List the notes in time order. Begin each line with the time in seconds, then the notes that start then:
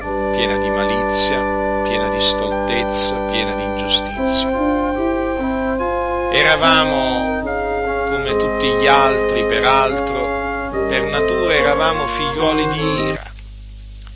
0.00 G3 D4 B4 D5
2.50 G5
4.13 C4 E4 C5
4.53 D4 F4
4.94 E4 G4
5.38 C4 E4
5.78 F4 G#5
6.60 C4 D#4 G5
7.24 A#4
7.41 C#4 G#4 F5
7.85 C#4
8.25 G#3 C4 D#5
9.88 C#4 F5
10.72 G3 A#4 D#5
11.11 A3 C4 C5
11.52 A#3 C#4 C#5
11.92 F4 A#4
12.37 D#3 F#4 C5
12.76 C4 A4 C#5
12.96 G4 D#5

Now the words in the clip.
piena di malizia, piena di stoltezza, piena di ingiustizia. Eravamo come tutti gli altri, peraltro, per natura eravamo figliuoli di ira,